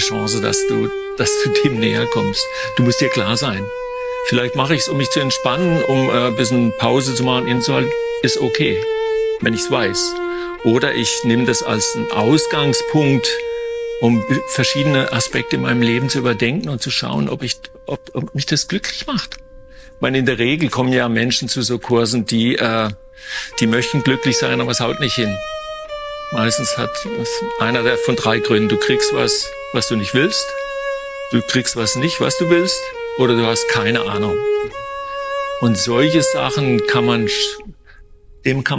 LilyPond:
\new Staff \with { instrumentName = "violin" } { \time 4/4 \tempo 4 = 51 g'4 gis'8 ais'8 c''4 b'4 | c''2 ais'4 a'4 | f'4 ais'2. | c''4 ais'4 c''2~ |
c''1 | ais'4 dis''4 d''4 ais'4 | gis'4 cis''2 c''4 | ais'4 gis'8 cis''4 c''8 gis'4 | }